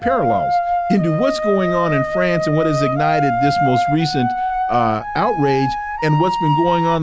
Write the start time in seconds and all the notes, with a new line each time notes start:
0.00 F5
0.97 D#5
2.95 F5
3.97 F#5
4.98 G#5
5.97 A#5